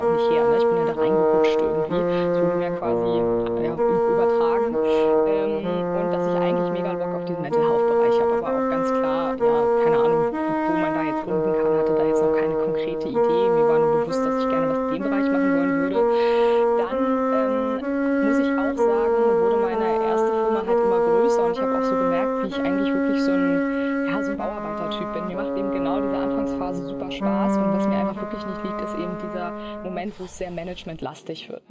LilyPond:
\new Staff \with { instrumentName = "bassoon" } { \time 4/4 \tempo 4 = 64 ais4 dis4 f4 ais,4 | ais4 dis4 f2 | ais4 c'4 ais4 dis'4 | dis2 ais4 c'4 |
cis'4 ais4 c'4 cis'4 | ais4 a4 ais4 c'4 | cis'2 gis4 cis4~ | cis4 g4 gis2 | }